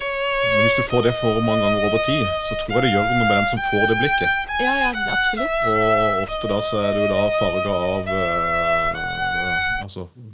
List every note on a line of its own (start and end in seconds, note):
0.00 0.88 C#5
0.89 2.68 D#5
2.69 3.56 F5
3.56 4.46 G5
4.48 4.93 G#5
4.94 5.36 F#5
5.36 6.26 E5
6.28 8.06 D#5
8.06 8.94 E5
8.94 9.83 F#5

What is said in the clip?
Men hvis du får det for mange ganger over tid, så tror jeg det gjør noe med den som får det blikket. Ja, ja, absolutt. Og ofte da så er det jo da farga av øh, altså,